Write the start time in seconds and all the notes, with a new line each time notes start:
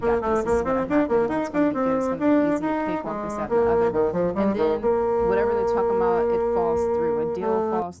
0.01 A#3
0.21 A3
0.45 A#3
0.64 C4
0.89 D4
1.08 A#3
1.28 D#4
1.53 D4
1.73 C4
2.19 D4
2.61 D#4
3.04 G#3
3.48 A#3
3.92 D#3
4.12 F3
4.34 G3
4.56 D#3
4.81 A#3
7.40 A3